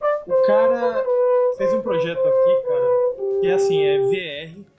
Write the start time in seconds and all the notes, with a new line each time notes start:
0.01 D5
0.29 C5
0.79 B4
0.93 C5
1.05 B4
1.58 C5
1.84 B4
2.13 C5
2.63 B4
3.18 G4